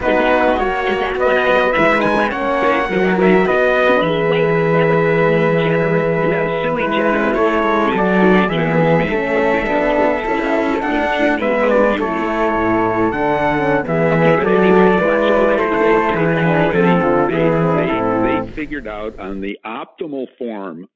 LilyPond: <<
  \new Staff \with { instrumentName = "trumpet" } { \time 4/4 \tempo 4 = 104 b'4 cis''4 dis''4 e''8 gis''8 | fis''4. e''8 dis''4 e''4~ | e''2.~ e''8. b'16~ | b'8. cis''4 d''4 e''4~ e''16~ |
e''2~ e''8. fis''4 e''16~ | e''16 d''8 cis''2 fis''4~ fis''16 | e''4 d''2 c''4 | b'4 a'4 gis'4 a'4 | }
  \new Staff \with { instrumentName = "flute" } { \time 4/4 fis'2 b'2 | cis''4 ais'4 b'2~ | b'1~ | b'8. a'2 gis'4 a'16~ |
a'2.~ a'8. b'16~ | b'8. a'2.~ a'16 | gis'4 a'4 b'4 a'4 | gis'4 a'8 f'8 e'2 | }
  \new Staff \with { instrumentName = "horn" } { \time 4/4 dis'4 fis'2 e'8 dis'8 | cis'4 fis'2 gis'4~ | gis'2.~ gis'8. e'16~ | e'4.~ e'16 fis'4 b4 cis'16~ |
cis'8. d'4 e'4 d'4 b16~ | b8. e'2 d'8. cis'8 | b4 fis'4 e'2~ | e'8 d'8 c'4 b8 c'16 d'16 c'4 | }
  \new Staff \with { instrumentName = "cello" } { \time 4/4 b4 ais4 b4 gis4 | ais4 fis4 b4 e4~ | e2.~ e8. gis16~ | gis8. a8 gis8 fis4 e4 a16~ |
a8. b4 cis'4 d'4 gis16~ | gis8. a4 a,4 d4~ d16 | e4 fis4 gis4 a4 | e4 f8 d8 e4 a,4 | }
>>